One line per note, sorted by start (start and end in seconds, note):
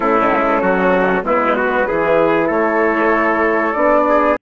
0.00 0.29 A3
0.00 1.23 C#4
0.00 0.61 E4
0.00 1.24 A4
0.32 0.61 G#3
0.61 1.23 F#3
0.61 1.23 F#4
1.23 1.85 G#3
1.23 1.86 B3
1.23 1.56 E4
1.23 2.50 B4
1.56 1.87 F#4
1.87 2.49 E3
1.87 3.75 E4
1.87 2.46 G#4
2.46 3.74 A3
2.46 4.02 A4
2.46 3.72 C#5
3.72 4.37 B3
3.72 4.37 D4
3.72 4.35 D5
4.08 4.37 G#4